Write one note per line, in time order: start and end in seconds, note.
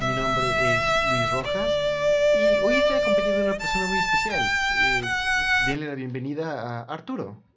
0.00 1.43 E5
1.44 3.58 D5
3.59 4.30 A5
4.30 5.01 G5
5.02 5.74 F#5